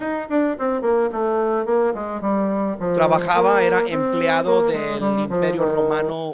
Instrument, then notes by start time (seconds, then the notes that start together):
bassoon
0.00 D#4
0.29 D4
0.58 C4
0.81 A#3
1.12 A3
1.65 A#3
1.94 G#3
2.21 G3
2.79 F3
3.34 A#3
3.90 C4
4.45 A#3
4.72 G#3
4.99 G3
5.29 F3
5.57 D#3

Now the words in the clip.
Trabajaba, era empleado del imperio romano,